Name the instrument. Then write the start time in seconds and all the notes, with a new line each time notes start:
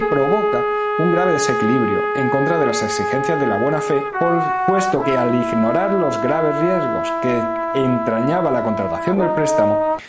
trombone
0.00 G#4
4.13 F#4
5.00 E4
9.19 D#4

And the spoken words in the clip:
provoca un grave desequilibrio en contra de las exigencias de la buena fe, puesto que al ignorar los graves riesgos que entrañaba la contratación del préstamo,